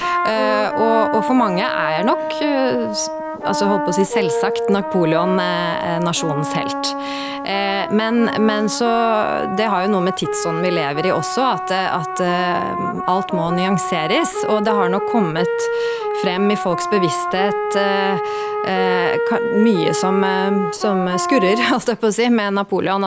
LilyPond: \new Staff \with { instrumentName = "trombone" } { \time 4/4 \tempo 4 = 88 f'8 c'8 d'4 dis'2~ | dis'4 d'4 ais4 dis'4~ | dis'4 cis'2 e'4 | cis'4 fis'2 gis'4 |
fis'2 f'4 fis'8 dis'16 fis'16~ | fis'4 gis'8 ais'8 gis'8 ais'4 gis'8 | fis'8 f'4 gis'2 ais'8~ | ais'4 gis'4. fis'8 f'4 | }